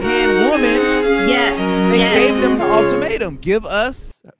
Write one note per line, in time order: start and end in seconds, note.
0.00 0.53 D#4
0.00 0.51 F#4
0.00 0.52 A#4
0.00 0.51 F#5
0.51 1.04 C4
0.51 1.02 D#4
0.51 1.57 G#4
0.51 0.77 G#5
0.77 1.02 F#5
1.02 1.56 C#4
1.02 2.09 C#4
1.02 1.53 F5
1.56 2.09 F#3
1.56 2.09 A#4
1.56 2.59 D#5
2.09 2.59 G#3
2.09 2.60 C4
2.09 2.34 G#4
2.37 2.58 F#4
2.58 3.11 C#3
2.58 3.11 G#3
2.58 3.10 F4
2.58 3.12 C#5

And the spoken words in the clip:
hand woman, Yes. They yes. gave them the ultimatum: give us